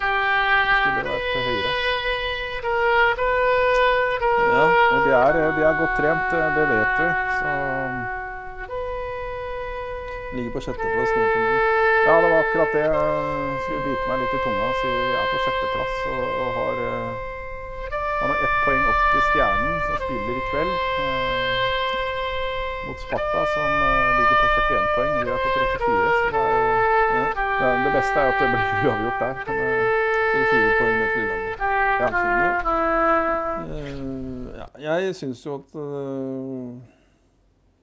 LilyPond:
\new Staff \with { instrumentName = "oboe" } { \time 4/4 \tempo 4 = 57 g'4 b'4. ais'8 b'4 | ais'4 fis'2.~ | fis'16 b'2 a'4.~ a'16~ | a'16 c''2.~ c''8.~ |
c''4 d''2 c''4~ | c''2 d''2 | c''8 ais'8 a'4 g'2 | a'2 g'8 f'8 e'4 | }